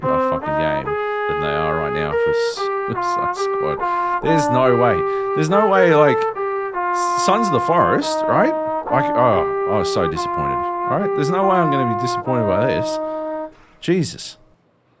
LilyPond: \new Staff \with { instrumentName = "trombone" } { \time 4/4 \tempo 4 = 142 c'4 dis'4 gis'2~ | gis'4 ais'4 g'4 f'4 | g'4 f'4 d'4 g'4~ | g'4 a'8 ais'8 a'4 g'4 |
f'2. dis'4~ | dis'4 d'4 g'2 | f'2 g'4 f'4~ | f'4 dis'2. | }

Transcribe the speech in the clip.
a fucking game than they are right now for Suicide Squad. There's no way. There's no way. Like Sons of the Forest, right? I oh, I was so disappointed. Right? There's no way I'm going to be disappointed by this. Jesus.